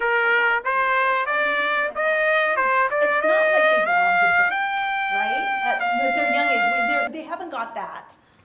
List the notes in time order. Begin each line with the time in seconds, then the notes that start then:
0.00 A#4
0.64 C5
1.26 D5
1.95 D#5
2.56 C5
2.90 D5
3.21 D#5
3.86 F5
4.50 G5
5.79 F5